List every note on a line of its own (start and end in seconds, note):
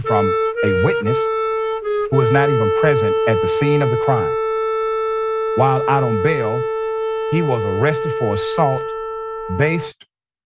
0.04 0.54 A4
0.54 1.03 A#4
1.03 1.81 A4
1.81 2.08 G#4
2.09 9.92 A4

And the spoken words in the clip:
from a witness who was not even present at the scene of the crime. While out on bail, he was arrested for assault based